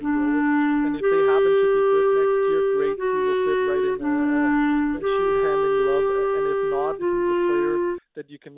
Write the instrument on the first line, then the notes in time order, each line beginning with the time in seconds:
clarinet
0.00 D4
0.99 G4
2.96 F#4
3.99 D4
5.00 G4
6.98 F4